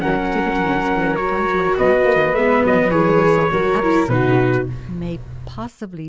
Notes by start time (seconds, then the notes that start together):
0.00 F#3 C#4 A#4 F#5
1.15 F#4 C#5
1.77 B3 B4 D#5
2.04 A#3
2.32 G#3 B3 E5
2.64 F#3 D#5
2.90 E3 G#4 C#5
3.51 F#3 F#4 A#4
3.82 E4
4.07 B2 D#4 F#4 B4